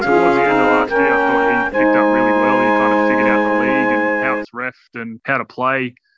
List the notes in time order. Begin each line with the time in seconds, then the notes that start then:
0.00 C#4 F4 G#4 F5
0.45 C4 D#4
0.87 A#3 C#4 A#4 G5
1.70 G#3 D#4 C5 G#5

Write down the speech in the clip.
Towards the end of last year, I thought he picked up really well. He kind of figured out the league and how it's refed and how to play.